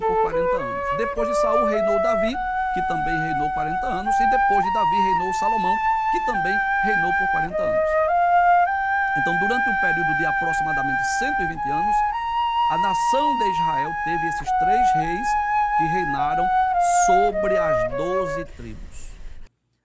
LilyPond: \new Staff \with { instrumentName = "flute" } { \time 4/4 \tempo 4 = 104 a'8 b'8 cis''4 d''4 e''4 | fis''2. g''4 | ais''4 a''2 g''4~ | g''4 dis''4 f''4 g''4~ |
g''1 | gis''4 ais''2. | gis''4 fis''4 gis''2 | fis''4 f''4 dis''4 cis''4 | }